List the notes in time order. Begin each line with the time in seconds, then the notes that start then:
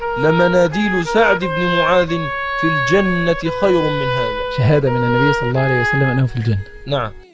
0.00 A#4
0.71 G#4
1.05 A#4
1.40 C5
2.07 C#5
3.44 B4
4.85 A#4
5.55 G#4